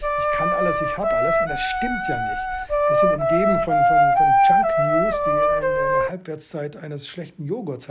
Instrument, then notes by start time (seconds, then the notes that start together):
flute
0.01 D5
1.01 E5
1.45 F#5
2.69 D5
3.18 E5
3.67 F5
4.15 G5
4.63 E5
5.12 D5
5.61 C5